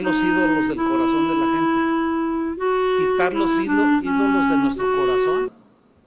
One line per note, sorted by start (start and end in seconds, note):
0.00 0.73 D#4
0.74 2.57 E4
2.57 3.30 F#4
3.31 3.65 E4
3.65 4.01 D4
4.01 4.75 C#4
4.75 5.48 F#4